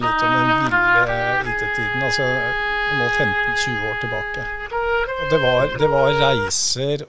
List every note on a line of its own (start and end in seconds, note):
0.01 0.70 D#4
0.70 1.06 F4
1.07 1.44 G4
1.44 4.70 G#4
4.71 5.07 A#4
5.07 5.78 C5
5.78 6.51 A#4